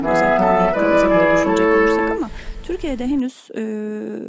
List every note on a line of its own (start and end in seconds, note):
0.00 0.36 E3
0.00 0.74 B3
0.00 0.40 G#4
0.00 0.74 E5
0.36 0.72 F#3
0.36 0.72 A4
0.72 1.10 G#3
0.72 2.19 E4
0.72 1.08 B4
0.72 1.43 D5
1.10 1.43 E3
1.10 1.46 G#4
1.43 2.15 A3
1.43 2.20 A4
1.43 2.16 C#5